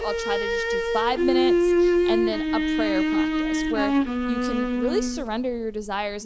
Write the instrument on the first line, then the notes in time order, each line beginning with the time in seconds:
viola
0.00 A#4
1.16 F4
2.31 D#4
3.74 C#4
4.05 B3